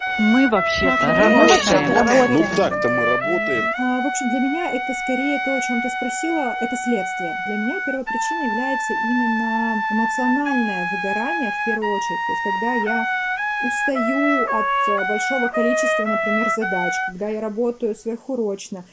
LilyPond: \new Staff \with { instrumentName = "trumpet" } { \time 4/4 \tempo 4 = 112 fis''4 e''4 dis''4 cis''4~ | cis''4 d''4 e''4 fis''4~ | fis''1~ | fis''2. a''4~ |
a''2.~ a''8 gis''8~ | gis''2 ais''2 | fis''4 gis''4 e''4 cis''4 | fis''4 dis''4 e''4 fis''4 | }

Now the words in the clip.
Мы вообще-то работаем. Ну так-то мы работаем. А, в общем, для меня это скорее то, о чем ты спросила, это следствие. Для меня первопричиной является именно эмоциональное выгорание в первую очередь. То есть, когда я устаю от э, большого количества, например, задач, когда я работаю сверхурочно.